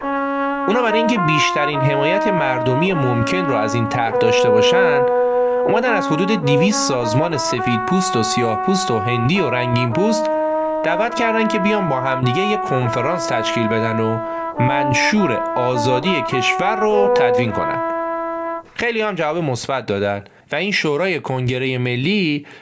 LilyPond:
\new Staff \with { instrumentName = "trombone" } { \time 4/4 \tempo 4 = 103 cis'4. dis'8 f'4 dis'4~ | dis'4 cis'2 b4~ | b2 cis'4 b8 cis'8 | dis'8 e'8 fis'2. |
e'4 dis'2 e'4~ | e'4 fis'4 e'2~ | e'4 d'4 e'4 d'8 e'8 | fis'4 b4 e'2 | }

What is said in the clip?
اونا برای اینکه بیشترین حمایت مردمی ممکن رو از این طرح داشته باشن اومدن از حدود 200 سازمان سفید پوست و سیاه پوست و هندی و رنگین پوست دعوت کردن که بیان با همدیگه یه کنفرانس تشکیل بدن و منشور آزادی کشور رو تدوین کنن خیلی هم جواب مثبت دادن و این شورای کنگره ملی